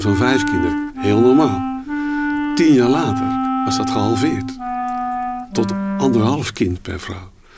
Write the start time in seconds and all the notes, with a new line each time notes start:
0.00 D4
0.93 C4
1.84 D4
2.75 C4
4.55 B3
5.48 G3